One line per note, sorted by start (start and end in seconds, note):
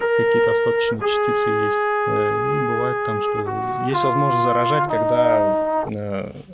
0.00 0.96 A#4
1.01 3.45 G#4
3.45 3.93 F#4
3.93 4.88 F4
4.88 5.87 D#4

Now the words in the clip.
какие-то остаточные частицы есть. Э, и бывает там, что есть возможность заражать, когда, э,